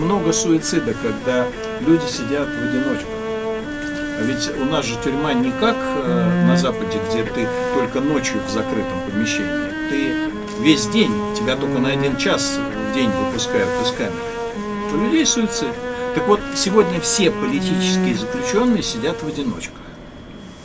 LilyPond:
\new Staff \with { instrumentName = "cello" } { \time 4/4 \tempo 4 = 99 a4 d'8 cis'8 b8 a8 b8 cis'8 | d'4 a4 d'4. c'8 | ais4 c'4 f4 a4 | b4 c'2 d'4 |
dis'4 gis2 cis4 | cis'4 c'4 b4 ais4 | gis4 ais4 b4 cis'8 b8 | ais8 gis8 fis4 b4 ais4 | }